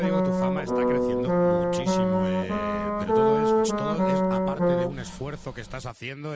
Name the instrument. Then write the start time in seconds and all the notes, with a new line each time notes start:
bassoon
0.00 F#3
0.65 B2
1.25 F3
1.84 F#3
2.48 G#3
3.06 A3
3.67 G#3
3.96 F#3
4.58 F3